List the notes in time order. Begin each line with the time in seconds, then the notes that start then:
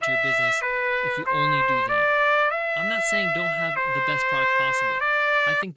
0.01 E5
0.61 B4
1.26 C5
1.88 D5
2.51 E5
3.76 C5
5.00 D5